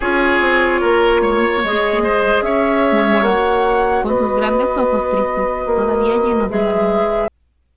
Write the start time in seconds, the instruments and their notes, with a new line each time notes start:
0.00 bassoon C#4, clarinet F4, oboe G#4, flute C#5
0.40 bassoon C4
0.80 bassoon A#3, oboe A#4
1.21 oboe C#5
1.63 bassoon G#3, clarinet G#4, flute D#5
2.03 oboe C5
2.41 bassoon C#4, oboe C#5, flute E5
3.21 bassoon A#3, clarinet F#4, flute F#5
4.05 bassoon B3, oboe B4, flute D#5
5.66 bassoon A#3
6.50 bassoon G#3, clarinet G#4, flute E5